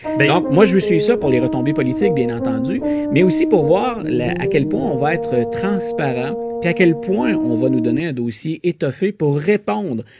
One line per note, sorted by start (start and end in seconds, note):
0.04 0.43 D#4
0.43 0.80 C4
0.80 1.20 G#3
1.21 2.00 D#4
2.00 2.39 A#3
2.39 2.79 C4
2.81 3.20 D4
3.20 3.59 D#4
3.59 3.99 A#3
3.99 4.19 D#3
4.25 4.41 F3
4.41 4.60 G3
4.60 4.80 D#3
4.81 7.18 A#3
7.18 7.98 D#4